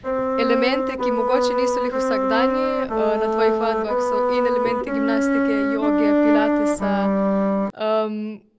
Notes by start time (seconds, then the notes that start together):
0.03 C4
0.98 B3
1.90 C4
2.89 A3
3.87 B3
4.85 C#4
5.80 D4
6.79 G3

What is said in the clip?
elemente, ki mogoče niso jih vsakdanji. Uh, na tvojih vadbah so in elementi gimnastike, joge, pilatesa. Um,